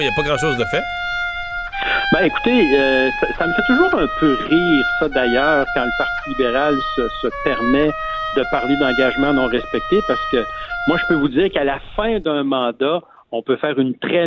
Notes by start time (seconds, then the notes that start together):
0.00 G#5
0.34 F#5
0.58 F5
1.71 G5
2.28 G#5
3.39 F5
3.96 D#5
4.49 F5
5.11 F#5
5.65 F5
6.21 D#5
7.30 C#5
7.87 D#5
8.41 F5
9.57 D#5
10.68 F5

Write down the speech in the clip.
Il n'y a pas grand-chose de fait? Ben écoutez, euh, ça, ça, me fait toujours un peu rire, ça d'ailleurs, quand le Parti libéral se, se permet de parler d'engagement non respecté parce que moi, je peux vous dire qu'à la fin d'un mandat, on peut faire une très